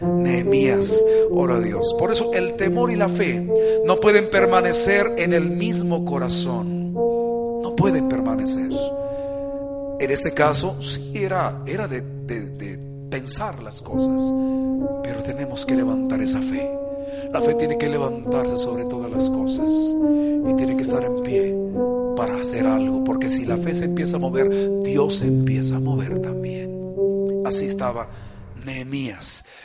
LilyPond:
\new Staff \with { instrumentName = "tuba" } { \time 4/4 \tempo 4 = 69 f8 g8 a8 f8 ais4 f4 | a4 ais4 f2 | ais4 c'4 cis'2 | cis1 |
c'4 cis'4 c'4 cis'4 | ais4 b4 c'8 dis'8 d'8 c'8 | b8 g8 b4 c'4 f4 | g4 c4 fis4 g4 | }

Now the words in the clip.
Nehemías. Ora a Dios. Por eso el temor y la fe no pueden permanecer en el mismo corazón. No pueden permanecer. En este caso, sí era, era de, pensar las cosas, pero tenemos que levantar esa fe. La fe tiene que levantarse sobre todas las cosas y tiene que estar en pie para hacer algo, porque si la fe se empieza a mover, Dios se empieza a mover también. Así estaba Nehemías.